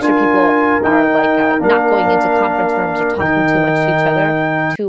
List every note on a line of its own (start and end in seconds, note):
0.00 0.79 D4
0.00 0.81 F4
0.00 4.75 A#4
0.00 0.81 G#5
0.83 1.59 D#4
0.83 1.62 G5
1.59 3.17 A#3
1.59 3.17 D4
1.59 3.19 F5
3.18 4.76 D#3
3.18 4.76 D#4
3.18 4.76 G5